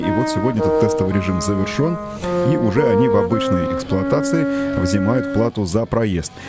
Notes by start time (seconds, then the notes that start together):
0.00 D#4
0.56 D#3
1.09 G#3
2.20 F3
2.74 A#3
3.29 C4
3.88 C#4